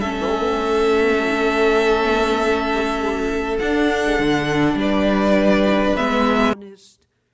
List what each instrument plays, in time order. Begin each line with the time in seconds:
0.00 cello A3, viola C#4, violin A4 E5
3.59 viola D4, cello D4, violin F#5
4.18 cello D3
4.74 cello G3, violin B4
4.80 violin D5
5.96 cello G#3, viola B3, violin E5